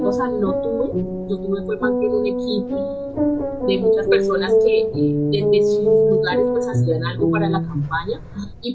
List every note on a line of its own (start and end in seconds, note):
0.00 0.45 B3
0.46 0.90 C#4
0.93 1.80 F#3
1.80 2.69 B3
2.69 3.14 C#4
3.16 3.39 D4
3.39 3.60 C#4
3.60 3.81 B3
3.81 4.04 A3
4.05 4.47 G3
4.47 4.91 A3
4.94 5.38 D3
5.40 5.84 G#3
5.84 6.29 A3
6.31 6.73 B3
6.73 7.17 B2
7.19 7.63 E3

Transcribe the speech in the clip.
cosa, no tuve. Yo tuve fue más bien un equipo de muchas personas que desde sus lugares pues hacían algo para la campaña. Y